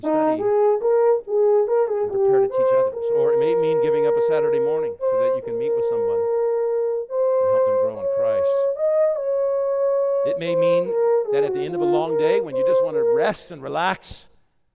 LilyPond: \new Staff \with { instrumentName = "horn" } { \time 4/4 \tempo 4 = 144 dis'4 gis'4 ais'4 gis'4 | ais'8 gis'8 g'4 c''4 ais'4~ | ais'1 | c''4 ais'2.~ |
ais'4 c''2 cis''4~ | cis''4 dis''4 cis''2~ | cis''4 c''4 ais'4 gis'8 fis'8 | f'4 ais'4 c''4 ais'4 | }